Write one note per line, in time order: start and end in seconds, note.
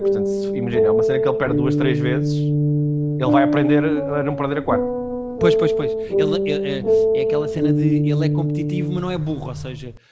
0.00 0.71 G3
0.72 1.44 A3
1.46 3.24 D3
3.24 3.93 D4
3.93 4.65 C#4
4.69 5.38 B3
5.38 6.09 A3
6.10 6.81 G3
6.84 7.55 A3
7.55 8.97 D3